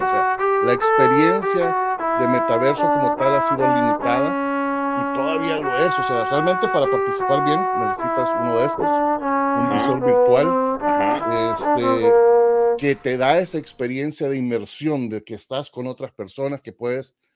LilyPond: \new Staff \with { instrumentName = "trombone" } { \time 4/4 \tempo 4 = 150 fis'4 g'4 a'4. g'8 | fis'4 e'2 d'4 | e'4 d'4 cis'2~ | cis'2 fis'2~ |
fis'4 g'4 fis'2 | e'2 d'4 cis'4~ | cis'4 b4 c'4 d'4 | e'4 d'8 c'8 ais2 | }